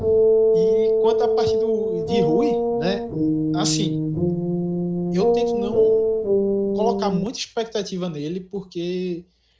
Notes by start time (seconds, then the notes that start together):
0.00 A3
2.07 A#3
3.12 D#3
4.16 F3
5.19 A#3
5.73 A3
6.24 G3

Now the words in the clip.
E quanto à parte do, de Rui, né? Assim, eu tento não colocar muita expectativa nele, porque